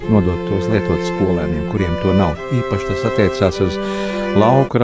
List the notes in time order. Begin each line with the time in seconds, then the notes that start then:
0.00 F3 F4 A4 C5
1.76 B4 D5
2.35 C3 G4 C5 E5
3.51 G3 B4 D5
4.10 F4